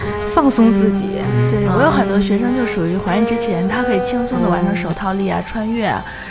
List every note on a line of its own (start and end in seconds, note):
0.03 0.60 G#3
0.60 1.22 G3
1.24 1.86 G#3
1.86 2.46 G3
2.46 3.08 G#3
3.09 3.71 A#3
3.71 4.32 B3
4.32 4.93 F3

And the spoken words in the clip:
放松自己，嗯。对。我有很多学生就属于怀孕之前，他可以轻松的完成手套力啊、穿越啊，